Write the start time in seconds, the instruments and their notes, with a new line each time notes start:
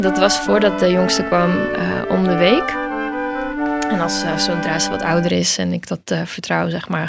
0.00 clarinet D4, bassoon D4, oboe F#4, flute F#5
0.45 bassoon G3, oboe B4, flute E5
0.89 bassoon A3, clarinet C#4, oboe A4
1.31 bassoon D3, clarinet F#4, flute D5
1.99 clarinet G4, flute E5
2.21 bassoon D4, clarinet A4, oboe D5, flute F#5
2.46 bassoon C4
2.63 clarinet D4, flute G5
2.71 bassoon B3
2.89 bassoon A3, oboe C5
3.09 bassoon B3, oboe B4
3.33 bassoon C4
3.55 bassoon D4, oboe A4, flute F#5
3.99 bassoon G3, oboe B4, flute G5